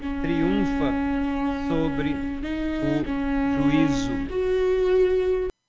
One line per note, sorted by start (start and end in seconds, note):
0.00 2.42 C#4
2.42 3.04 D#4
3.05 4.28 C#4
4.30 5.50 F#4